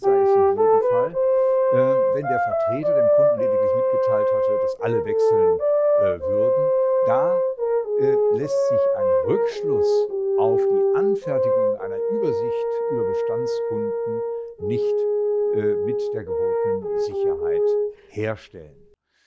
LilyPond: \new Staff \with { instrumentName = "horn" } { \time 4/4 \tempo 4 = 107 g'4 a'8 b'8 c''2 | f''8 e''8 d''4 c''2~ | c''8 ais'8 a'4 d''4 c''4~ | c''4. ais'8 gis'4 cis''4 |
c''8 ais'8 gis'4 g'2 | c''4 ais'2.~ | ais'2 gis'2~ | gis'4 ais'4 gis'8 g'8 gis'4 | }